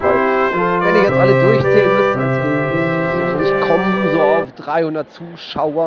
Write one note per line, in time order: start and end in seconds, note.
0.00 0.52 C4
0.00 0.52 E4
0.00 0.55 G4
0.00 0.80 C5
0.52 1.06 F3
0.52 1.06 F4
0.52 0.82 A4
0.80 1.09 B4
0.80 1.07 D5
1.07 1.61 C3
1.07 4.45 G4
1.07 1.62 C5
1.07 1.61 E5
1.62 2.14 G3
1.62 2.15 B4
1.62 2.17 D5
2.14 2.40 C3
2.14 3.91 C5
2.14 3.38 E5
2.40 2.67 D3
2.70 3.10 E3
3.11 3.38 F3
3.38 4.45 G3
3.38 4.45 D5
3.92 4.45 B4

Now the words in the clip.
weil wenn ich jetzt alle durchzählen müsste, 1, 2, 3, ich komme so auf 300 Zuschauer